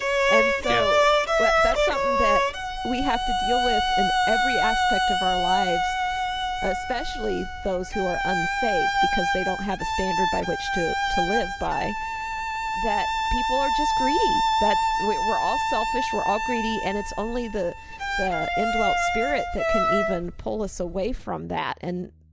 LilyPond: \new Staff \with { instrumentName = "violin" } { \time 4/4 \tempo 4 = 95 cis''4 d''4 e''8. d''16 cis''4 | fis''1~ | fis''1~ | fis''8 g''2. a''8~ |
a''8 g''2 a''4.~ | a''1~ | a''1~ | a''8 g''8 f''2 e''4 | }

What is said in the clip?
And so yeah. that's something that we have to deal with in every aspect of our lives, especially those who are unsaved because they don't have a standard by which to, to live by. That people are just greedy. That's we're all selfish. We're all greedy, and it's only the the indwelt spirit that can even pull us away from that and